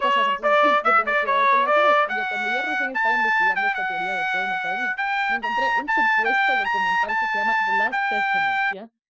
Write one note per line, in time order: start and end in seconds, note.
0.00 0.41 C#5
0.42 0.84 D5
0.84 1.05 E5
1.06 1.26 D5
1.26 1.66 C#5
1.66 2.08 D5
2.08 2.92 F#5
2.93 3.55 A5
3.55 3.74 G5
3.74 4.97 F#5
4.97 5.39 G5
5.42 5.83 A#5
5.87 6.24 A5
6.24 6.65 G5
6.65 7.06 A#5
7.07 7.91 A5
7.91 8.73 G5